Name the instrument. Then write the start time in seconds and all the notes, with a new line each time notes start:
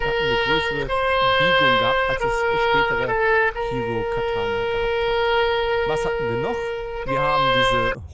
oboe
0.00 A#4
0.88 C5
2.19 A#4
3.07 A4
3.54 A#4
7.06 C5